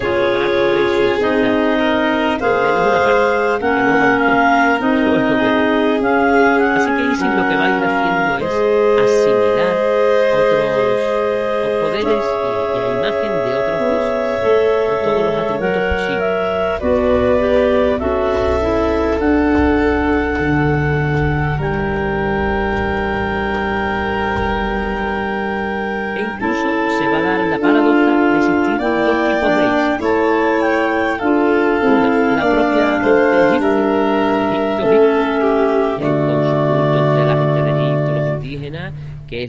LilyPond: <<
  \new Staff \with { instrumentName = "clarinet" } { \time 4/4 \tempo 4 = 50 cis''4 dis''4 f''4 fis''8 f''8 | dis''4 f''8 fis''16 gis''16 fis''8 f''8 dis''4~ | dis''2 e''2~ | e''4 fis''8 e''8 d''4 e''4 |
fis''2 g''2~ | g''2 a''4 f''4 | g''4 a''8 g''8 f''2 | e''2 d''2 | }
  \new Staff \with { instrumentName = "violin" } { \time 4/4 gis'4. ais'8 c''4 ais'4~ | ais'8 gis'4. ais'4 c''4~ | c''2 cis''2~ | cis''2 b'4 a'4~ |
a'2 ais'2~ | ais'2 a'2 | d''4 cis''4 a'4 d''8 c''8 | ais'4 a'8 g'8 fis'2 | }
  \new Staff \with { instrumentName = "clarinet" } { \time 4/4 f'4 dis'4 gis'4 cis'4 | dis'4 cis'2 gis'4~ | gis'1 | a'4 ais'4 fis'8 g'8 fis'8 e'8 |
d'1~ | d'2 e'4 f'4 | e'8 d'8 e'4 f'8 e'8 d'4~ | d'4 cis'4 a2 | }
  \new Staff \with { instrumentName = "tuba" } { \time 4/4 cis'4 c'4 ais8 gis8 ais4 | c'4 cis'4 fis4 gis4~ | gis2 cis'4. b8 | a8 gis8 fis4 b4 cis'4 |
d'4 d4 g2~ | g2 cis'4 d'4 | ais4 a4 d'8 c'8 ais8 a8 | g4 a4 d2 | }
>>